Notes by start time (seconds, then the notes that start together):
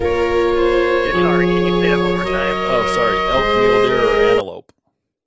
0.00 A#3 F4 A#4 C#5
0.57 C5
1.11 F3 G#4 C#5
2.21 F#3 A#4 D#5
3.32 G#3 G#4 C5
3.87 A#4